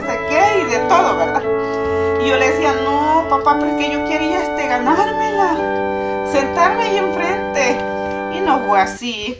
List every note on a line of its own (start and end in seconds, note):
0.00 0.69 C#4
0.00 0.72 E4
0.00 5.55 A4
0.00 0.70 E5
0.71 1.41 B3
0.71 1.42 D4
0.71 1.40 F#5
1.42 3.49 A3
1.42 3.45 C#4
1.42 3.46 E5
3.45 8.96 D4
3.45 4.84 F#5
3.51 4.83 D4
4.83 5.52 F#3
4.83 5.54 A5
5.53 8.97 G3
5.53 8.97 B4
5.53 8.97 G5